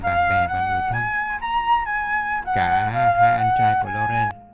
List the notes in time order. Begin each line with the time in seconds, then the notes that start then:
0.02 F5
0.47 F#5
0.92 G#5
1.40 A#5
1.85 G#5
2.44 F#5
2.92 F5
3.37 F#5
3.84 G#5